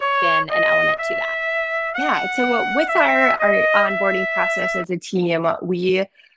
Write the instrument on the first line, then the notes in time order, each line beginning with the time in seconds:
trumpet
0.00 C#5
0.49 D#5
0.98 E5
1.94 F#5
2.88 E5
3.39 D#5
3.87 E5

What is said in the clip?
been an element to that? Yeah. So, uh, with our, our onboarding process as a team, we